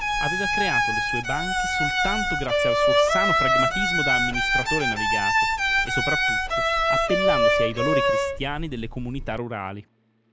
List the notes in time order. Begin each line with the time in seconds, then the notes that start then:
0.00 G#5
1.23 F#5
2.48 D5
3.09 E5
3.70 F#5
4.34 G5
4.66 A5
4.79 G5
4.96 A5
5.57 G5
5.86 F#5
6.49 E5
7.08 D5
7.76 C#5